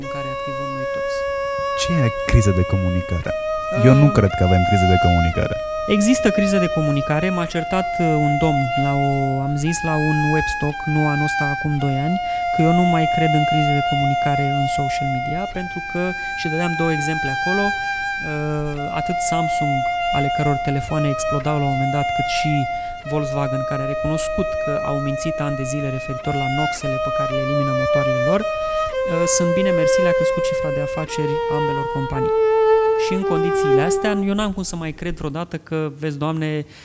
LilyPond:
\new Staff \with { instrumentName = "violin" } { \time 4/4 \tempo 4 = 56 cis''2. dis''4 | f''4 dis''2 f''4~ | f''4 gis''4 g''4 f''4~ | f''2~ f''8 g''4.~ |
g''4. f''2 dis''8 | f''4. dis''2~ dis''8~ | dis''8 f''8 dis''8 d''4 dis''8 c''4~ | c''4 ais'4 a'4 g'4 | }